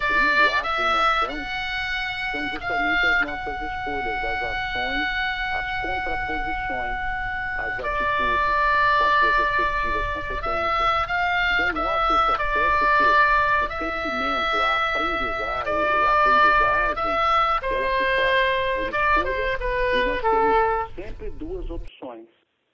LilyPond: \new Staff \with { instrumentName = "oboe" } { \time 4/4 \tempo 4 = 92 d''4 e''4 fis''2 | f''4 fis''2.~ | fis''1 | d''1 |
e''4 f''4 e''4 d''4~ | d''4 e''2. | d''2 e''4 c''4~ | c''4 d''8 c''8 b'4 a'4 | }